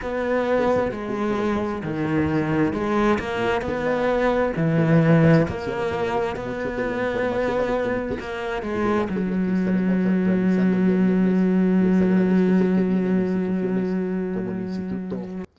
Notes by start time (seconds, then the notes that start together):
0.02 B3
0.91 G#3
1.83 D#3
2.73 G#3
3.19 A#3
3.61 B3
4.56 E3
5.47 A#3
6.36 B3
8.19 A#3
8.62 G#3
9.09 F#3